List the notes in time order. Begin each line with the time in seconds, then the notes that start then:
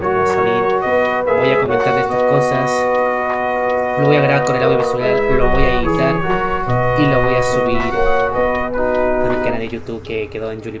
0.00 F#3 F#4 A#4 C#5
0.81 B3 B4 D#5
1.26 A#3 G#4 E5
1.44 G#3
1.65 A#3 F#4 C#5 F#5
2.08 B3 B4 D#5
4.60 A#3
4.99 G#3 E4 E5
5.41 F#3 F#4 D#5
5.81 E3 G#4 C#5
6.21 F#3 F#4 A#4
6.65 B2 B4 D#5
7.50 B3
7.73 E5
7.91 A#3 C#5 F#5
8.32 B3 B4 D#5
8.72 D#4 F#4 B4